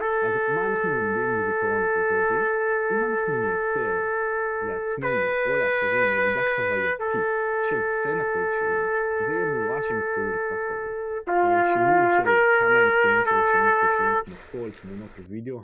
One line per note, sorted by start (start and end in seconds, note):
0.00 5.00 A4
5.02 6.99 B4
6.99 11.24 A4
11.27 12.26 F4
12.26 13.26 A#4
13.26 14.26 A4